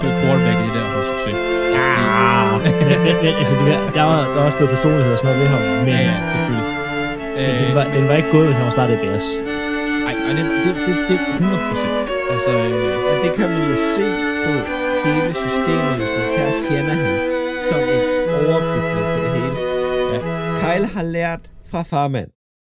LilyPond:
<<
  \new Staff \with { instrumentName = "violin" } { \time 4/4 \tempo 4 = 92 f''4 e''4 f''4 e''4 | d''2 e''2 | f''4 g''4 f''4 e''4~ | e''2~ e''8 fis''4 g''8~ |
g''8 fis''4 e''8 d''8 cis''4 d''8~ | d''8 e''4 fis''4 g''4 e''8~ | e''8 fis''8 g''16 a''16 g''4 fis''4. | e''2 dis''4 e''4 | }
  \new Staff \with { instrumentName = "violin" } { \time 4/4 c''1~ | c''4 b'4 c''2~ | c''4. ais'8 a'2~ | a'1~ |
a'4. b'4 cis''4 b'8~ | b'8 a'2 b'4 g'8~ | g'8 c''4 b'2~ b'8~ | b'1 | }
  \new Staff \with { instrumentName = "viola" } { \time 4/4 a'4 g'4 f'4 g'4 | a'4 g'2. | c'4 d'2 cis'4~ | cis'2~ cis'8 d'4 e'8~ |
e'8 d'8 cis'8 b4 fis'4.~ | fis'8 e'4 d'2 c'8 | b8 e'2~ e'8 dis'4 | gis'2 fis'4 gis'4 | }
  \new Staff \with { instrumentName = "cello" } { \time 4/4 f4 c'4 a4 g4 | f4 g4 c4 c'8 ais8 | a4 f8 e8 d4 a4~ | a2~ a8 d'4 cis'8~ |
cis'8 d'4 gis4 ais4 b8~ | b8 cis'4 d'4 b4 c'8~ | c'8 a4 b2~ b8 | e2 b4 e4 | }
>>